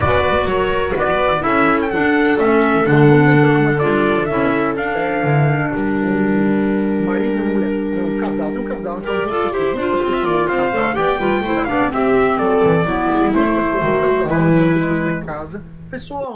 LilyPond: <<
  \new Staff \with { instrumentName = "trumpet" } { \time 4/4 \tempo 4 = 126 d''4 cis''4 d''4 e''8. g''16 | fis''4 e''4 fis''2 | d''4 e''4 f''2 | g''1~ |
g''1~ | g''2 f''4 g''4~ | g''8 f''8 e''4 d''2 | c''2 b'2 | }
  \new Staff \with { instrumentName = "viola" } { \time 4/4 b'4 ais'4 b'4 a'4~ | a'1~ | a'1 | ais'1~ |
ais'2. d''4 | c''4~ c''16 e''16 d''8 c''4 d''8 b'8 | c''8 d''8 g'4 a'4 e'4~ | e'4 fis'4 e'2 | }
  \new Staff \with { instrumentName = "clarinet" } { \time 4/4 fis'2. e'4 | d'4 cis'4 d'2 | f'4 e'4 d'2~ | d'1~ |
d'2. ais'8 a'8 | g'8 f'2 a'8 g'8 f'8 | e'8 d'8 c'2 b4 | a2 gis8 fis8 gis4 | }
  \new Staff \with { instrumentName = "double bass" } { \time 4/4 b4 fis4 b4 cis'4 | d'4 a4 d2 | d'4 cis'4 d'4 d4 | g1~ |
g2. g'8 f'8 | e'8 d'8 c'8 ais8 c'8 a8 b8 g8 | a8 b8 c'4 fis8 e8 fis8 gis8 | a4 dis4 e2 | }
>>